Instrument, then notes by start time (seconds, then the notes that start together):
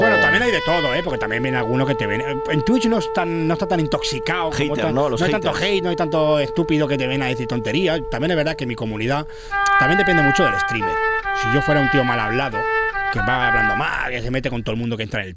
oboe
0.00 A4
0.42 B4
1.07 A4
9.50 G4
10.79 A4
11.23 G4
12.52 A4
12.93 G4
13.16 F#4
13.40 G4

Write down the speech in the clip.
Bueno, también hay de todo, ¿eh? Porque también viene alguno que te viene. En Twitch no, es tan, no está tan intoxicado. como tan- ¿no? Los hay tanto hate, no hay tanto estúpido que te ven a decir tonterías. También es verdad que mi comunidad también depende mucho del streamer. Si yo fuera un tío mal hablado, que va hablando mal, que se mete con todo el mundo que entra en el